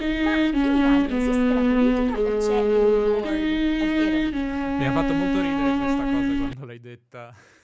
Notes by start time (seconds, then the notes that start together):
0.00 D#4
0.53 C#4
1.10 B3
2.14 G#3
3.24 D#4
4.32 C#4